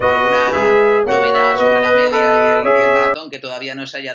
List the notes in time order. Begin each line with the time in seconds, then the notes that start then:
0.00 B3 F#4 B4 D#5
0.51 G#3 G#4 E5
1.04 A#3 F#4 C#5 F#5
1.33 E5
1.54 B3 B4 D#5
1.83 B4
2.11 A4 B4 D#5
2.62 C#4 G#4 C#5 E5